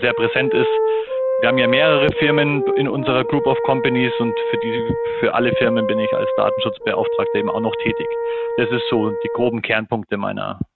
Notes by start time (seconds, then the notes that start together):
0.00 A#4
0.34 A4
1.07 C5
2.13 A#4
2.50 G4
2.88 D#4
3.20 A#4
5.36 C5
6.80 A#4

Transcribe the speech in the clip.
sehr präsent ist, wir haben ja mehrere Firmen in unserer Group of Companies und für die, für alle Firmen bin ich als Datenschutzbeauftragter eben auch noch tätig. Das ist so die groben Kernpunkte meiner,